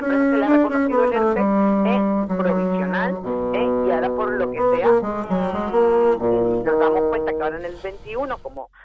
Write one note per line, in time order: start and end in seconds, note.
0.00 0.45 C#4
0.45 0.68 D4
0.68 0.89 C#4
0.89 1.12 B3
1.13 1.35 A3
1.35 2.27 G3
2.28 3.19 F#3
3.22 4.56 B2
4.56 4.78 B3
4.82 5.01 A#3
5.01 5.24 G#3
5.29 5.52 F#3
5.52 5.70 G#3
5.70 6.16 A#3
6.18 6.63 A#2
6.63 7.55 D#3